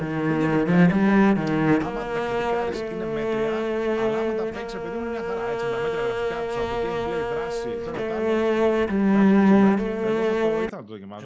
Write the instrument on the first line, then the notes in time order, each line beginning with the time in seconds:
cello
0.00 D#3
0.67 F3
0.91 G3
1.36 D#3
1.81 A#3
2.73 A3
4.52 A#3
7.97 A3
8.88 G3
9.78 A3